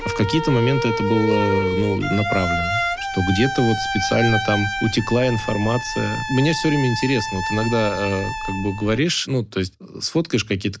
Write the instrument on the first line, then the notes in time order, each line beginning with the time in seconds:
violin
0.00 A#4
2.01 F5
2.96 G5
4.96 A5